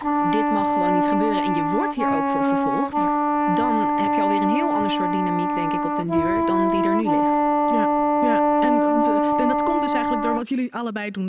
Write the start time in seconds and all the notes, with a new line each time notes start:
0.01 D4
1.94 C#4
2.89 D4
6.05 E4
7.02 D4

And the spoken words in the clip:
dit mag gewoon niet gebeuren en je wordt hier ook voor vervolgd, dan heb je alweer een heel ander soort dynamiek, denk ik, op den duur, dan die er nu ligt. Ja, ja. En, en dat komt dus eigenlijk door wat jullie allebei doen.